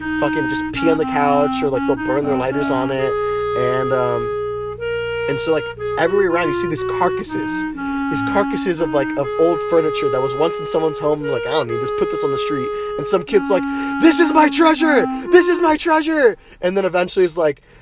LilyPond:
\new Staff \with { instrumentName = "clarinet" } { \time 4/4 \tempo 4 = 122 dis'4. cis'8 c'4. cis'8 | dis'8 c'8 cis'4 gis'2~ | gis'4.~ gis'16 ais'2 gis'16~ | gis'16 fis'8 f'4 fis'4 dis'4 cis'16~ |
cis'4.~ cis'16 dis'4 gis'4~ gis'16~ | gis'2~ gis'8. ais'4 gis'16~ | gis'2. cis'4~ | cis'2 c'4 f'4 | }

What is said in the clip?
fucking just pee on the couch, or like they'll burn their Oh, lighters yeah. on it, and um, and so like everywhere around you see these carcasses these carcasses of like of old furniture that was once in someone's home like i don't need this put this on the street and some kids like this is my treasure this is my treasure and then eventually it's like